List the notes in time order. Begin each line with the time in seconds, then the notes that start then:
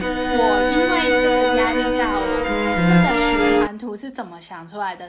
0.00 B3 D#4 B4 F#5
2.14 A#3
2.42 G#3 F5
2.76 F3
3.07 A#3 D4 A#4
3.38 G#4